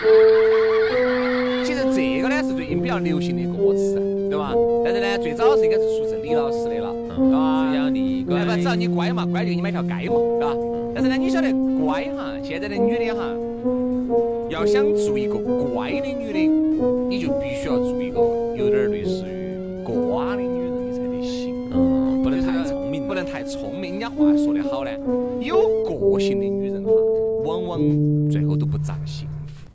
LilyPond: \new Staff \with { instrumentName = "tuba" } { \time 4/4 \tempo 4 = 67 a4 b4 c'4 f4 | g4 ais4 a4 ais4 | c'4~ c'16 f2 ais8.~ | ais16 c'4 cis'4 ais4 b8 ais16~ |
ais16 gis4 b8 cis'8 dis'8 b8 cis'8 b16~ | b16 ais8 gis8 fis4 b4.~ b16~ | b16 c'4 cis'4.~ cis'16 d'8 cis'8 | b8 a8 g4 a4 d4 | }